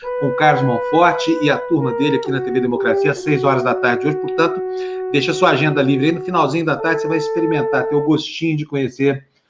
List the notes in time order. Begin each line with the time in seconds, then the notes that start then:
0.02 B4
1.80 A#4
2.25 F#4
2.74 G4
3.16 F#4
6.76 A4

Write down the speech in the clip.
com Carlos Monforte e a turma dele aqui na TV Democracia às 6 horas da tarde hoje. Portanto, deixa sua agenda livre aí. No finalzinho da tarde você vai experimentar, ter o gostinho de conhecer